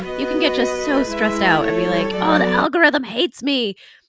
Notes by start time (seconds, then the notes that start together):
0.00 B3 F#4 B4 D#5
0.83 A3
1.05 G#3 E4 E5
1.59 A3 A4 C#5
1.87 G3
2.10 F#3 A3 D5
2.40 B3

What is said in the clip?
you can get just so stressed out and be like, oh, the algorithm hates me.